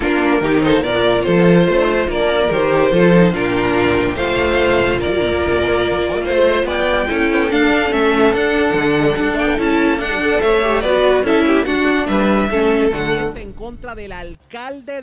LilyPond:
<<
  \new Staff \with { instrumentName = "violin" } { \time 4/4 \tempo 4 = 144 ais'4. c''8 d''4 c''4~ | c''4 d''4 c''2 | ais'2 f''2 | d''2. c''4 |
g''2 f''4 e''4 | fis''2~ fis''8 g''8 a''4 | fis''4 e''4 d''4 e''4 | fis''4 e''2 fis''4 | }
  \new Staff \with { instrumentName = "violin" } { \time 4/4 f'4 g'8 a'8 ais'4 a'4 | c''4 ais'2 a'4 | f'2 c''2 | ais'2. c''4 |
d''4 a'2.~ | a'1~ | a'8 d''8 cis''4 b'4 a'8 g'8 | fis'4 b'4 a'2 | }
  \new Staff \with { instrumentName = "viola" } { \time 4/4 d'4 dis'4 f'2~ | f'2 g'4 f'8 dis'8 | d'2 f'2~ | f'1~ |
f'4 e'4 d'4 cis'4 | d'2. e'4 | d'8 a'4 g'8 fis'4 e'4 | d'2 cis'4 a4 | }
  \new Staff \with { instrumentName = "cello" } { \time 4/4 ais4 dis4 ais,4 f4 | a4 ais4 dis4 f4 | ais,2 a2 | ais2. a4 |
b4 cis'4 d'4 a4 | d'4 d4 d'4 cis'4 | d'4 a4 b4 cis'4 | d'4 g4 a4 d4 | }
>>